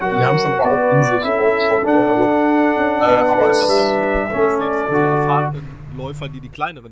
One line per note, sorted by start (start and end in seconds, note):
0.00 0.61 F#3
0.00 1.21 F#4
0.00 0.63 A#4
0.00 0.61 F#5
0.63 1.24 B3
0.63 1.24 B4
0.63 1.24 D5
1.21 1.84 C#4
1.21 1.82 E4
1.21 3.06 A4
1.21 1.85 E5
1.84 4.29 D4
1.84 2.76 D4
1.84 3.68 F#5
2.76 3.07 C#4
3.06 3.38 B3
3.06 4.28 B4
3.38 3.67 A3
3.67 4.29 G3
3.67 4.59 E5
4.28 4.89 A3
4.28 4.91 C#4
4.28 5.50 A4
4.59 5.51 D5
4.89 5.50 D3
4.89 5.53 F#4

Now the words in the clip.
Die Ja. haben es dann aber auch in sich auch schon. Ne? also, klar. äh, ich habe das ja auch mitbekommen, dass selbst unsere erfahrenen Läufer, die die kleineren